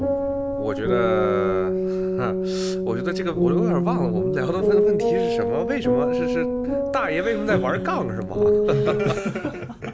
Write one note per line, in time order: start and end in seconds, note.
0.00 0.83 C#4
0.84 3.34 F#3
3.35 4.14 F3
4.14 4.55 F#3
4.60 4.99 G#3
4.99 5.83 A#3
5.84 6.67 B3
6.67 7.49 C#4
7.49 8.33 F#3
8.34 9.17 G#3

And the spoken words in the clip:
我觉得，我觉得这个我都有点忘了，我们聊的问问题是什么？为什么是是大爷为什么在玩杠是吗？